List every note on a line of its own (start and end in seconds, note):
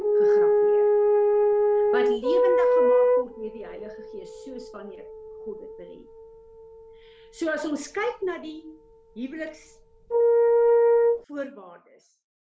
0.00 2.18 G#4
2.22 3.26 B4
3.26 10.08 A4
10.10 11.19 A#4